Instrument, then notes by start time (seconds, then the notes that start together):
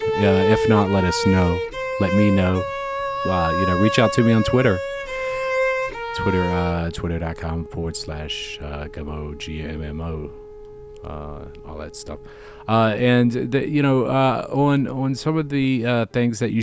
violin
0.00 A4
0.84 A#4
1.72 C5
2.54 C#5
5.06 C5
5.93 A#4
6.77 G#4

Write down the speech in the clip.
if not, let us know. Let me know. you know, reach out to me on Twitter. Twitter, twitter.com forward slash Gummo G M M O uh, all that stuff. Uh, and the, you know, uh, on on some of the uh, things that you